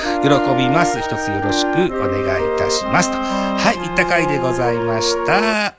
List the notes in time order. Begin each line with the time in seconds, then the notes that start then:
0.00 D4 F4 A#4 F5
0.95 D#4 G5
1.39 D4 F4
1.87 C4 G4 C5 D#5
2.37 A#3
2.80 G#3 C4
3.28 G3
3.73 F3 F4 G#5
4.61 A#3 A#4 C#5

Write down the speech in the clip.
喜びます。一つよろしくお願いいたしますと。はい、いった回でございました。